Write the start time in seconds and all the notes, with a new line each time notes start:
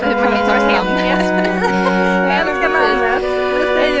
0.00 G#3 B3 B4 F5
0.44 C#4
0.79 F#3 D#4 F#5
1.61 C#4 A#4
2.40 A#3 F#4 C#5
3.20 B3 B4 D5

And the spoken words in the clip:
för man kan inte vara helt stressfri. Jag älskar namnet, det säger ju